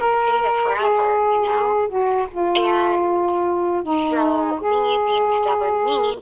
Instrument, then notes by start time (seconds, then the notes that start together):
saxophone
0.00 A#4
0.79 G#4
1.88 F#4
2.31 F4
3.83 D#4
4.60 G#4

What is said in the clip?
a potato forever, you know? And so, me being stubborn, me